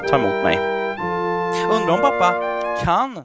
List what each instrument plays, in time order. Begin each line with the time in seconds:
0.00 tuba G3, trombone E4, horn A#4, trumpet G5
0.96 tuba F3, trombone F4, horn A4, trumpet A5
1.91 tuba A#3, horn D5, trumpet F5
2.40 trumpet G5
2.63 trumpet G#5